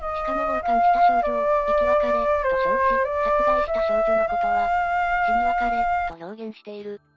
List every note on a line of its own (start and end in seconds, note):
0.00 0.61 D#5
0.62 1.22 F5
1.22 2.44 D5
2.44 3.04 C5
3.04 3.65 D5
3.67 4.27 E5
4.27 6.11 F5